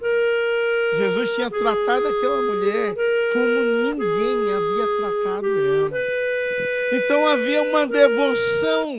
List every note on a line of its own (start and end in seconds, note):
0.00 1.48 A#4
1.50 2.95 G#4
2.95 3.93 A#4
3.97 5.40 G#4
5.40 5.89 G4
5.90 7.87 B4
7.88 8.85 A#4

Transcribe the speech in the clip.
mulher. Jesus tinha tratado aquela mulher como ninguém havia tratado ela. Então havia uma devoção